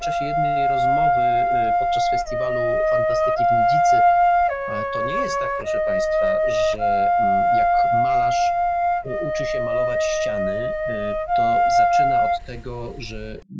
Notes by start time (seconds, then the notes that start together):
0.00 F5
2.25 D#5
3.36 F5
4.49 C#5
5.62 D#5
6.78 F5
9.02 D#5
11.26 F5